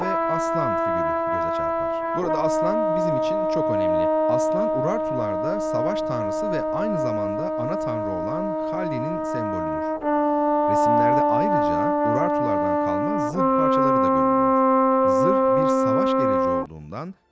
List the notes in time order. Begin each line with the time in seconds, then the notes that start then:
0.00 E4
2.25 D#4
10.01 D4
13.33 C4